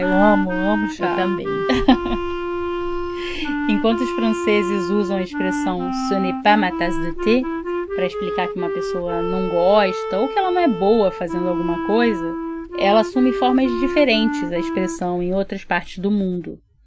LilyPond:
\new Staff \with { instrumentName = "clarinet" } { \time 4/4 \tempo 4 = 128 d'4 dis'4 f'4 g'4 | f'2.~ f'16 d'8.~ | d'16 f'2. d'8.~ | d'16 c'4. d'8 e'4 f'8 e'16~ |
e'16 f'8 g'8 gis'4 g'4 a'8.~ | a'1 | e'2. f'4 | g'4 f'4 d'4 e'4 | }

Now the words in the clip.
Eu amo, amo Eu chá. também. Enquanto os franceses usam a expressão ce n'est pas ma tasse de thé para explicar que uma pessoa não gosta ou que ela não é boa fazendo alguma coisa, ela assume formas diferentes a expressão em outras partes do mundo.